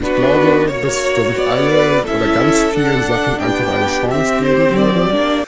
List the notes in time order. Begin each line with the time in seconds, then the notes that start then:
0.01 B3 D4 F#4 B4
0.67 A#3 F#4 C#5
1.36 B3 D5
1.70 B4
2.03 C#4 E4 A4 E5
2.72 D4 F#5
3.39 B3 G4 G5
4.10 C4 E5
4.42 C5
4.76 D5
5.09 A#3 D4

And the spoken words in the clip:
Ich glaube, dass, dass ich all oder ganz vielen Sachen einfach eine Chance geben würde.